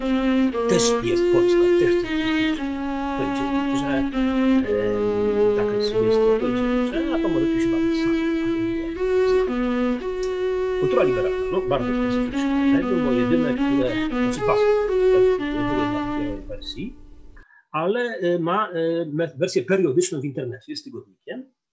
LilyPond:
\new Staff \with { instrumentName = "viola" } { \time 4/4 \tempo 4 = 117 c'4 ais4 f'2 | dis'4 cis'2. | c'4 gis2~ gis8 a8~ | a8 b4 e'2~ e'8~ |
e'4. fis'4 b4 fis'8~ | fis'2. b4 | cis'4 b4. cis'8 dis'8 b8 | gis'4 fis'4 d'2 | }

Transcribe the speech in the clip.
też jest Polska i też chce uczestniczyć, powiedzieli, że taka jest sugestia, powiedzieli, że a to możecie się bawić sami, ale nie z nami. Kultura liberalna, no bardzo specyficzne medium, bo jedyne, które, znaczy dwa są w ogóle nie ma papierowej wersji, ale y, ma y, wersję periodyczną w internecie, jest tygodnikiem.